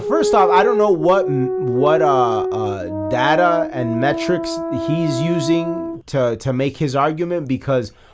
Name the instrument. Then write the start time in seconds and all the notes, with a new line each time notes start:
horn
0.00 G#4
0.96 F#4
2.79 D#4
3.70 E4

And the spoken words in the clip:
First off, I don't know what what uh, uh, data and metrics he's using to to make his argument because